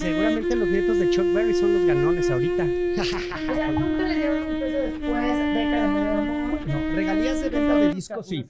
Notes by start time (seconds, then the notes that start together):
0.00 D#4
0.41 F4
3.34 D#4
5.00 D4
6.67 D#4
7.53 D4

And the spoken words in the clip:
Seguramente los nietos de Chuck Berry son los ganones ahorita. O sea, nunca les dieron un peso después de calendario de amor. No, regalías de Sí, ventas de discos, sí.